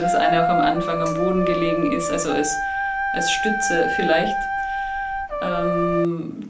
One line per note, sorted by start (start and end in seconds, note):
0.00 0.74 F5
0.74 2.26 D5
2.27 5.29 G5
5.29 6.05 D5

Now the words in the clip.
das eine auch am Anfang am Boden gelegen ist, also als als Stütze vielleicht. Ähm,